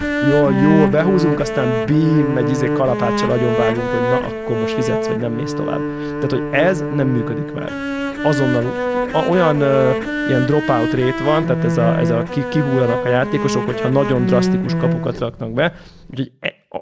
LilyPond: \new Staff \with { instrumentName = "cello" } { \time 4/4 \tempo 4 = 127 d'4 g4 d4 a4 | d2 gis4 a4 | b4 a2 d4~ | d1~ |
d16 cis'4 d'4 b4 c'8 b16~ | b16 a4 d'4 dis'4 e'8.~ | e'16 e4.~ e16 b2 | gis4 a8 gis8 fis4 e4 | }